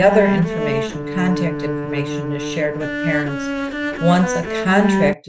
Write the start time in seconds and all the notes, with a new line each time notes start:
0.00 G3
0.43 A3
0.93 D3
2.80 D4
3.27 C#4
3.72 D4
3.97 C#4
4.20 B3
4.45 A3
4.67 G3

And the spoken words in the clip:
other information, contact information, is shared with parents once a contract